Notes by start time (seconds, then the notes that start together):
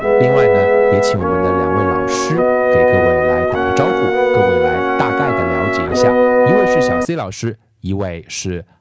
0.00 G#3 B3 G#4 E5
1.18 A#3 C#4 F#4 C#5
2.31 B3 D#5
3.53 A#3 C#4 F#5
4.12 B3
4.73 C#4
5.28 E5
5.91 B3 D#5